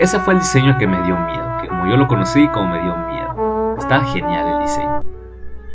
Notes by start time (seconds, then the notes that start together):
0.01 F#4
0.84 E4
1.68 F#4
2.10 E4
3.35 A3
3.79 C#4
4.20 D4